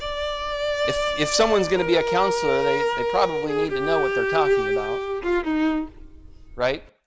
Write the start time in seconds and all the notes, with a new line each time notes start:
0.00 D5
1.74 A#4
3.47 G#4
3.69 G4
5.23 F4
5.43 D#4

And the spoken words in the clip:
If, if someone's going to be a counselor, they, they probably need to know what they're talking about. Right?